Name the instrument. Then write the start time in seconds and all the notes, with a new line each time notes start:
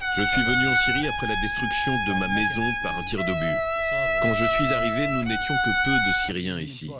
violin
0.00 F#5
1.03 G#5
3.17 E5
5.25 F#5